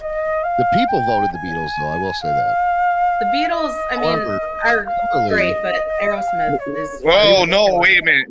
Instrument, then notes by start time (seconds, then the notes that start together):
flute
0.00 D#5
0.43 F5
0.87 G5
1.32 G#5
2.20 F5
3.50 D#5
4.84 F5
5.28 D#5
6.15 F5
6.59 C#5